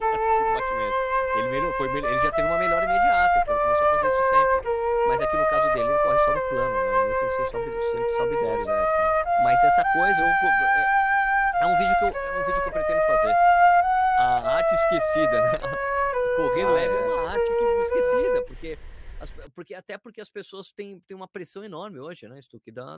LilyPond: \new Staff \with { instrumentName = "flute" } { \time 4/4 \tempo 4 = 104 a'4 c''2~ c''8 d''8 | e''4 f''4 d''4 c''4 | ais'4 dis''4 d''4 c''4~ | c''4 ais'2 dis''4 |
f''4 g''2. | f''4 cis''4 dis''4 f''4 | fis''4 e''4 dis''4 cis''4 | b'2 ais'4 b'4 | }